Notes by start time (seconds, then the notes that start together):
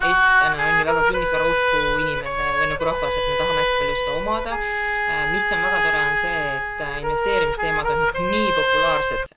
0.00 F#4
0.57 G#4
0.86 A#4
1.12 B4
2.24 C#5
2.79 B4
4.50 G#4
7.02 A#4
7.57 G#4
7.83 A#4
8.14 C5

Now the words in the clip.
eestlane on ju väga kinnisvarausku inimene või nagu rahvas, et me tahame hästi palju seda omada. Äh, mis on väga tore, on see, et äh, investeerimisteemad on nagu nii populaarsed,